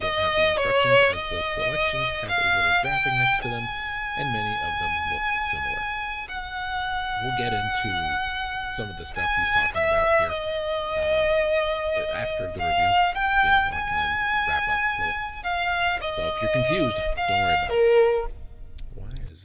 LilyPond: \new Staff \with { instrumentName = "violin" } { \time 4/4 \tempo 4 = 105 dis''4 cis''4 dis''2 | f''4 g''4 gis''2~ | gis''2. fis''4~ | fis''1 |
gis''4 e''4 dis''2~ | dis''2 f''4 g''4 | gis''2. f''4 | dis''2 f''4 ais'4 | }